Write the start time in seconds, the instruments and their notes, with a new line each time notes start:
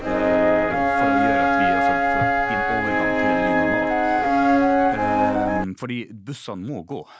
0.00 double bass C4, horn D#4, oboe G#4, flute D#5
0.71 double bass C#4, horn C#4, flute F5
2.45 flute F#5
2.82 double bass C4, horn D#4, flute G#5
3.88 flute F#5
4.22 horn C#4, double bass C#4, flute F5
4.59 flute F#5
4.93 double bass C4, horn D#4, flute G#5
5.33 flute F#5
5.46 flute G#5